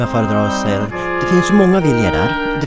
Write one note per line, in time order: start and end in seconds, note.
0.00 0.44 G#3
0.00 0.88 C4
0.00 0.88 D#4
0.00 0.89 C5
0.44 0.89 G3
0.88 1.78 F3
0.88 1.76 F4
0.88 1.78 G#4
0.88 1.77 D5
1.76 2.65 D#3
1.76 2.19 D#4
1.76 2.65 A#4
1.76 2.65 G5
2.19 2.63 D4